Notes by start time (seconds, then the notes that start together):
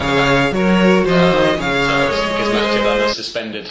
0.00 C#3 G#4 C#5 F5
0.50 F#3 F#4 A#4 C#5
1.04 F3 C5 D#5
1.31 D#3
1.57 C#3 G#4 C#5 F5
2.09 G#3 D#5
2.62 C5